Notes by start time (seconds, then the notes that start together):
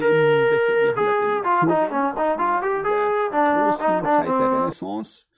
0.00 A#4
0.96 G#4
1.43 F4
1.68 D#4
1.90 C#4
2.17 D#4
2.38 F4
2.62 G4
2.84 G#4
3.31 D4
3.79 D#4
4.04 D4
4.25 C4